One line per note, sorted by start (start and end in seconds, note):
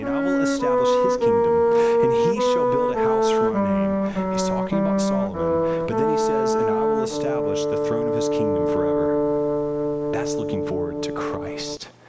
0.00 0.59 C#4
0.59 1.18 B3
1.19 2.35 A#3
2.35 2.93 B3
2.93 3.52 A3
3.52 4.11 G3
4.14 4.70 F#3
4.70 5.28 G3
5.33 5.89 E3
5.89 7.07 A3
7.09 11.77 D3